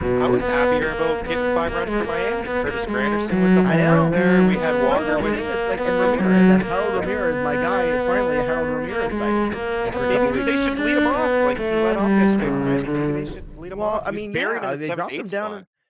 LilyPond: \new Staff \with { instrumentName = "cello" } { \time 4/4 \tempo 4 = 145 b,4 b4 ais4 b4 | ais8 gis8 ais4 b8 ais8 gis4 | fis4 e4 fis4 b4 | ais8 gis8 ais4 b4 fis4 |
ais4 b2.~ | b4. ais8 gis4 ais4 | b4 cis'4 d'4 b4 | a4 g4 cis4 d4 | }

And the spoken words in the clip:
I was happier about getting five runs for Miami. Curtis Granderson with the home run there. We had Walker the whole with thing. It's like and with a little Ramirez and Harold Yeah. Ramirez, my guy. Finally, Harold Ramirez sighting Yeah, maybe we, they should lead him off like he led off yesterday Uh, for Miami. Maybe they should lead him well, off. He I mean, yeah, the they dropped him down in-